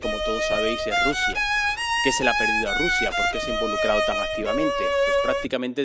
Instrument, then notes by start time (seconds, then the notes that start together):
violin
0.02 D#5
0.91 F5
1.12 F#5
1.34 G#5
1.76 A#5
2.21 G#5
2.66 F#5
3.11 F5
3.32 D#5
4.45 C#5